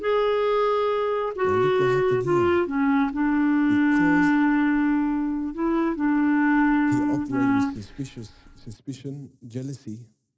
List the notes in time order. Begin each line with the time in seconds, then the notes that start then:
0.00 G#4
1.36 F#4
2.23 F4
2.66 C#4
3.13 D4
5.54 E4
5.95 D4
7.27 C#4